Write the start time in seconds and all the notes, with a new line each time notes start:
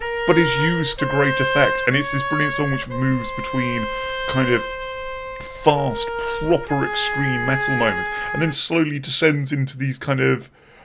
0.00 A#4
0.97 C5
1.89 C#5
2.89 C5
5.74 A#4
6.68 G#4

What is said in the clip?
but is used to great effect, and it's this brilliant song which moves between kind of fast, proper extreme metal moments, and then slowly descends into these kind of